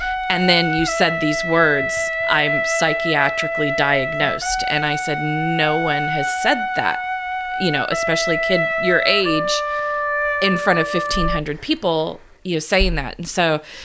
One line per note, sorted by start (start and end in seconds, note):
0.00 0.87 F#5
0.87 4.40 E5
4.41 7.90 F#5
7.90 9.22 E5
9.24 11.45 D5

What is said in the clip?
And then you said these words, I'm psychiatrically diagnosed. And I said, no one has said that, you know, especially kid your age in front of 1,500 people you know saying that and so